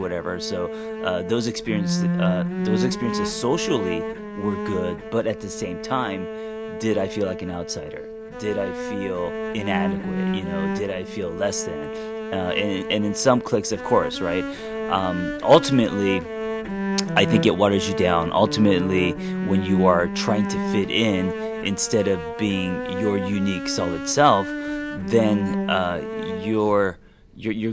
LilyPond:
\new Staff \with { instrumentName = "cello" } { \time 4/4 \tempo 4 = 72 a2 f4 fis8 gis8 | a4 gis4 a2~ | a2 b4 a8 g8 | fis8 g8 a2.~ |
a8 b8 cis'8 a8 d'8 cis'8 b8 a8 | g8 e8 a4 d4 fis4 | g4 a4 ais4 b4 | cis'4 d'4 g4 a4 | }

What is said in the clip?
whatever. So uh, those experiences, uh, those experiences socially were good, but at the same time, did I feel like an outsider? Did I feel inadequate? You know, did I feel less than? Uh, and, and in some cliques, of course, right? Um, ultimately, I think it waters you down. Ultimately, when you are trying to fit in instead of being your unique, solid self, then uh, you're you're you're